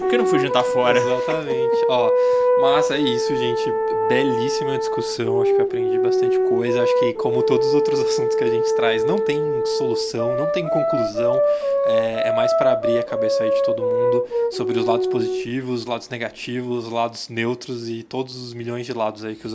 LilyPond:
\new Staff \with { instrumentName = "horn" } { \time 4/4 \tempo 4 = 124 fis'4 b'2 ais'4 | b'2 a'2~ | a'2~ a'8. g'4 fis'16~ | fis'4.~ fis'16 b'4 a'4~ a'16~ |
a'1~ | a'4 d''4 e''4 d''4 | cis''4 e''4. d''8 cis''4~ | cis''8 b'4 ais'8 fis'2 | }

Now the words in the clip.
Por que eu não fui jantar fora? Exatamente. Ó, Mas é isso, gente. Belíssima discussão. Acho que eu aprendi bastante coisa. Acho que, como todos os outros assuntos que a gente traz, não tem solução, não tem conclusão. É, é mais para abrir a cabeça aí de todo mundo sobre os lados positivos, os lados negativos, os lados neutros e todos os milhões de lados aí que os